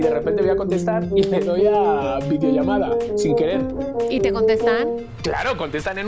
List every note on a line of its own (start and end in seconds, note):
0.00 0.22 A#3
0.24 0.45 G#3
0.45 0.66 G3
0.66 1.10 F3
1.10 1.54 G3
1.57 1.99 G#3
1.99 2.40 C#4
2.40 2.84 C4
2.86 3.08 A#3
3.08 3.28 G#3
3.28 3.50 A#3
3.52 3.74 C4
3.76 3.94 C#4
3.94 4.16 A#3
4.17 4.37 G3
4.37 4.58 A3
4.60 5.04 A#3